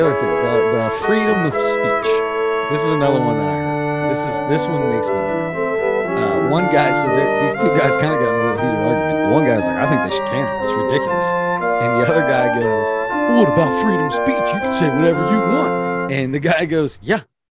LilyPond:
<<
  \new Staff \with { instrumentName = "trumpet" } { \time 4/4 \tempo 4 = 119 cis''2 dis''4 e''4 | cis''2 fis''2~ | fis''2 e''2~ | e''4 f''4 dis''4 f''4 |
d''4 g''2 gis''4 | ais''2 a''4 f''4 | g''4 a''2. | g''2 f''2 | }
  \new Staff \with { instrumentName = "horn" } { \time 4/4 gis'4 a'2 b'4 | a'1~ | a'4 b'2 a'4 | g'4 f'4 ais'4 c''4 |
ais'2. dis''4 | cis''4 c''2 d''4~ | d''4 cis''4 d''4 a'4 | d''4 c''8 ais'8 a'2 | }
  \new Staff \with { instrumentName = "trombone" } { \time 4/4 e'2 fis'4 e'4~ | e'2 d'2~ | d'2. c'8 b8 | cis'4 d'2 c'4 |
f'4 dis'2~ dis'8 f'8 | g'4 c'4 f'2 | e'8 d'8 e'4 f'2~ | f'4 e'4 c'2 | }
  \new Staff \with { instrumentName = "tuba" } { \time 4/4 cis'8 b8 a4 gis8 fis8 gis4 | a2 d2 | d'8 cis'8 b8 a8 g8 e8 a8 g8 | f8 e8 d4 g4 a4 |
ais4 dis4 dis'8 d'8 c'4 | g4 gis8 g8 f4 ais4~ | ais4 a4 d'4 c'4 | ais4 c'4 f2 | }
>>